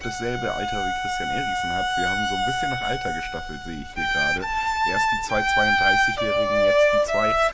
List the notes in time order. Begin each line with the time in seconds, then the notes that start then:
0.00 F#5
3.95 G5
4.42 A5
5.29 G5
6.17 D5
7.07 E5